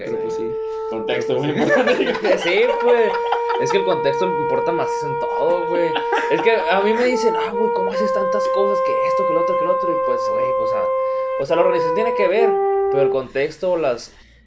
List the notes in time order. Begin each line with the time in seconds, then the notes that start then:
0.00 A4
2.62 A#4
7.08 A4
7.49 A#4
7.92 C5
11.47 B4
12.32 G4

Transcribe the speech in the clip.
pero pues sí. Contexto muy importante. Sí, pues. Es que el contexto importa macizo en todo, güey. Es que a mí me dicen, ah, güey, ¿cómo haces tantas cosas? Que esto, que lo otro, que lo otro. Y pues, güey, pues, o sea, o sea, la organización tiene que ver, pero el contexto, las,